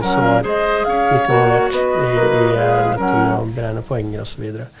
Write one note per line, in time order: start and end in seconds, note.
0.00 0.43 F#3
0.00 0.40 C#4
0.00 0.42 A#4
0.00 0.21 F#5
0.21 0.42 F5
0.40 0.85 G#3
0.40 1.25 G#4
0.40 0.86 C5
0.40 0.84 D#5
0.84 1.27 C#4
0.84 1.72 C#5
0.84 1.26 F5
1.27 1.69 A#3
1.27 2.55 F#4
1.27 1.69 F#5
1.71 2.13 B3
1.71 2.96 B4
1.71 2.56 D#5
2.14 2.54 A#3
2.54 2.96 G#3
2.54 2.95 G#4
2.54 2.98 F5
2.95 3.40 F#3
2.95 3.38 C#4
2.95 3.38 A#4
2.95 3.42 F#5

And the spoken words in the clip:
også var litt involvert i, i uh, dette med å beregne poenger osv.